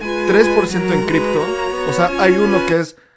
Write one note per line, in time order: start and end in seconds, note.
0.00 0.68 G#3
0.00 0.69 F4
0.00 0.70 B4
0.00 0.68 G#5
0.69 1.02 F#3
0.69 2.06 F#4
0.69 1.06 A#4
0.69 2.06 A#5
1.02 1.36 G#3
1.02 1.38 B4
1.37 1.70 A#3
1.37 2.41 C#5
1.70 2.05 B3
2.06 2.73 C#4
2.06 2.73 F4
2.06 2.73 G#5
2.43 2.73 B4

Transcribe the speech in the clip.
3% en cripto. O sea, hay uno que es